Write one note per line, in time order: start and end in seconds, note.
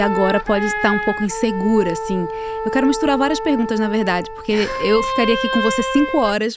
0.00 0.42 A4
0.45 1.28 G#4
1.28 4.65 A4
4.65 6.34 C5